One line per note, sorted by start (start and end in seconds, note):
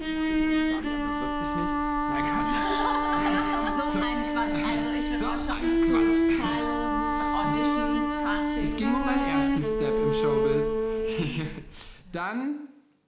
0.00 0.80 D#4
0.84 5.61 D4
5.61 6.41 E4
6.41 8.81 D4
8.81 9.61 C#4
9.61 11.21 A3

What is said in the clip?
Samia bewirbt sich nicht. Nein, Quatsch. So, ein Quatsch. Also ich bin So auch schon zu zahllosen Auditions, Castings. Es ging um deinen ersten Step im Showbiz. Dann